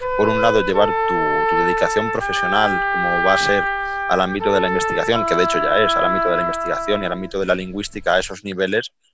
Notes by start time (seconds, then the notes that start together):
0.00 B4
0.74 A4
2.19 G4
4.39 A4
5.12 E4